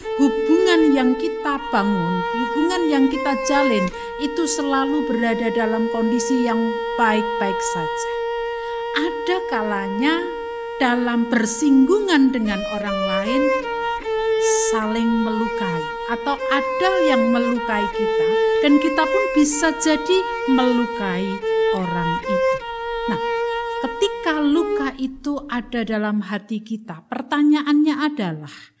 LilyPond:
\new Staff \with { instrumentName = "violin" } { \time 4/4 \tempo 4 = 77 a'2 ais'2 | c''4 ais'2.~ | ais'1~ | ais'1 |
dis''8 d''8 c''8 ais'8 a'4 ais'4~ | ais'4 c''4. ais'8 a'4 | c''4 ais'2~ ais'8 a'8 | ais'8 c''8 ais'2~ ais'8 gis'8 | }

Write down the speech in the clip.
hubungan yang kita bangun, hubungan yang kita jalin, itu selalu berada dalam kondisi yang baik-baik saja. Ada kalanya dalam bersinggungan dengan orang lain saling melukai atau ada yang melukai kita dan kita pun bisa jadi melukai orang itu. Nah, ketika luka itu ada dalam hati kita, pertanyaannya adalah